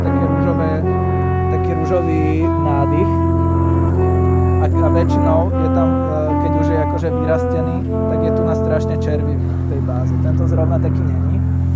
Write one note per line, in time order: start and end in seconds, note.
0.00 0.78 C#4
0.79 2.34 F#4
2.36 3.91 E4
3.91 4.69 F#4
4.69 5.05 E4
5.05 5.44 D4
5.46 6.23 C4
6.23 7.01 D4
7.04 7.82 B3
7.82 9.38 A3